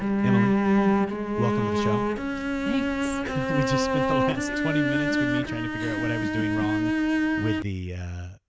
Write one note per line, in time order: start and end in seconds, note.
0.00 1.08 G3
1.08 2.16 G#3
2.16 3.25 C#4
3.27 4.35 C4
4.35 5.44 D4
5.45 7.62 D#4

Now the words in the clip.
Emily, Mm-hmm. welcome to the show. Thanks. we just spent the last 20 minutes with me trying to figure out what I was doing wrong with the uh,